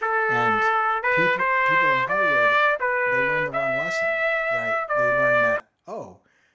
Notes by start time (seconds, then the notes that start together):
0.01 A4
1.02 B4
1.38 C5
2.08 D5
2.80 B4
3.52 E5
4.88 D5